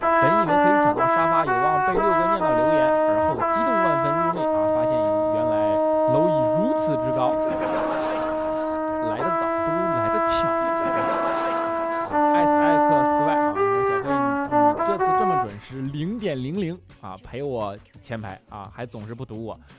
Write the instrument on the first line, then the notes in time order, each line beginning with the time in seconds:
trombone
0.02 E4
0.47 D4
0.98 E4
1.46 F#4
1.97 E4
2.40 D#4
3.40 E4
4.35 D#4
9.20 E4
12.11 D4
13.55 G4
14.04 C#4
14.50 D4
14.77 E4
14.99 F#4